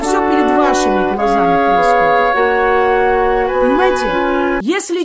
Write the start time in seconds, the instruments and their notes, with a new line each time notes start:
0.00 bassoon D4, clarinet F#4, oboe A4, flute F#5
0.61 oboe B4
1.17 bassoon C#4, clarinet G#4, oboe C#5, flute F5
1.74 bassoon B3
2.33 bassoon A#3, clarinet F#4, flute F#5
3.46 bassoon B3, oboe B4, flute G#5
4.06 bassoon C#4, clarinet F4